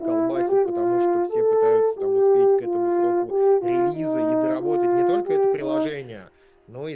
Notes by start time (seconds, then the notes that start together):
0.00 E4
0.32 F4
0.48 G4
0.64 F4
1.29 A4
1.97 G4
2.62 F4
3.29 G4
3.61 F4
3.93 D#4
4.59 F4
5.25 G4
5.59 D#4